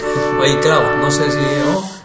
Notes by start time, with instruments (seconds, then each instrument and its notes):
0.00 bassoon D3, clarinet F#4, oboe A4, flute D5
0.90 bassoon D4
1.54 clarinet D4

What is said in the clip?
o iCloud, no sé si... ¿no?